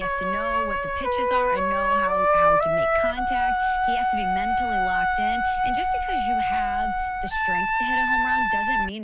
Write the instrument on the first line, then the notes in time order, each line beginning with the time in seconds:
flute
0.00 C#5
1.04 B4
1.56 C#5
2.08 D5
2.60 E5
3.15 F#5
7.30 A5